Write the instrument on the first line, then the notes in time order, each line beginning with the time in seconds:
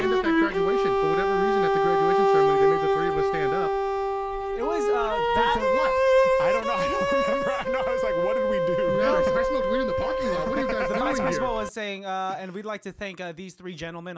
violin
0.00 F#4
0.24 E4
0.52 G4
4.59 G#4
5.09 A#4
5.60 C5
6.62 C#5
7.64 C5